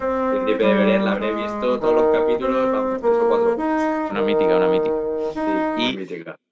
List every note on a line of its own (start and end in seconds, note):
0.00 0.59 C4
0.62 1.18 G3
1.18 1.78 G#3
1.80 2.39 D#3
2.40 2.99 C4
3.02 3.56 A#3
3.56 4.14 D#4
4.14 5.32 D#3
5.34 5.91 D#4